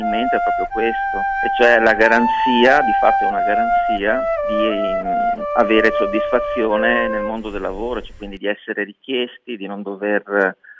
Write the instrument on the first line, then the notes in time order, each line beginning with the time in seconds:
flute
0.00 F5
0.69 G5
2.01 A5
2.65 G5
3.31 F5
4.04 E5
4.36 D5
4.69 E5
5.03 F5
5.37 D5
6.68 C5